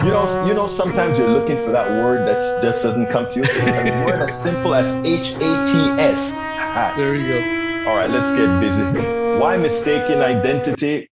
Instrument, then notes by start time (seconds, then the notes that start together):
double bass
0.00 F#3
0.90 A#3
1.77 B3
3.57 B2
4.45 C4
5.39 C#4
6.28 D#4
7.14 E4
8.06 C#4
8.97 A#3
9.83 B3